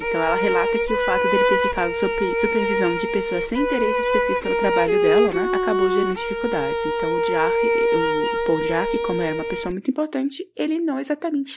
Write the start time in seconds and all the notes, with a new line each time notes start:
0.00 A#4
0.87 B4
1.72 A#4
3.53 B4
4.43 A#4
4.87 G#4
5.32 F#4
6.15 A#4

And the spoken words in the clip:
Então, ela relata que o fato dele ter ficado sob supervisão de pessoas sem interesse específico no trabalho dela, né, acabou gerando dificuldades. Então, o Dirac, o Paul Dirac, como era uma pessoa muito importante, ele não exatamente